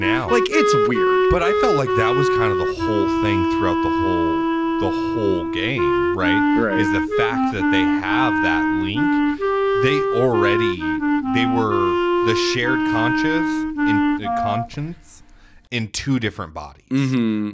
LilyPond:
\new Staff \with { instrumentName = "clarinet" } { \time 4/4 \tempo 4 = 131 e'8 fis'8 gis'4 fis'4 gis'4 | fis'2 e'2~ | e'1~ | e'8 f'4 d'4 dis'4 gis'8 |
c'8 d'4 dis'2 d'8~ | d'8 g'2 f'4 dis'8 | d'8 c'4 f'2 dis'8~ | dis'2 d'4 ais4 | }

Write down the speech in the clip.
now. Like, it's weird. But I felt like that was kind of the whole thing throughout the whole the whole game, right? Right. Is the fact that they have that link. They already they were the shared conscious in uh, conscience in two different bodies, Mm-hmm.